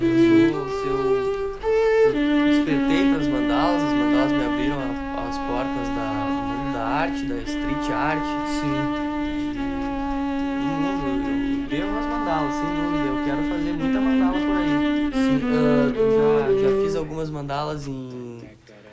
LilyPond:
\new Staff \with { instrumentName = "viola" } { \time 4/4 \tempo 4 = 113 e'4 g'2 a'4 | d'4 cis'4 d'2~ | d'4 cis'2.~ | cis'2 d'2~ |
d'2 cis'2~ | cis'2 d'2~ | d'2 c'4 d'4~ | d'8 c'8 b4 a4 g4 | }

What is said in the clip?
Eu sou, se eu, eu despertei para as mandalas, as mandalas me abriram a- as portas da, do mundo da arte, da street art, sim. de, do mundo. Eu, eu devo as mandalas, sem dúvida. Eu quero fazer muita mandala por aí. Sim, ah, Eu já, já fiz algumas mandalas em,